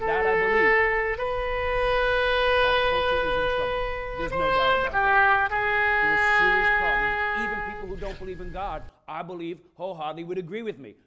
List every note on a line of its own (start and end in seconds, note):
0.00 1.18 A4
1.18 4.30 B4
4.30 4.90 C5
4.92 5.50 G4
5.50 7.87 G#4